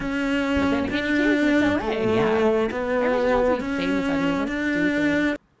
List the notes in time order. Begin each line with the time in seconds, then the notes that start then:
0.00 C#4
0.90 D4
1.80 A3
2.71 B3
3.60 C#4
4.47 D4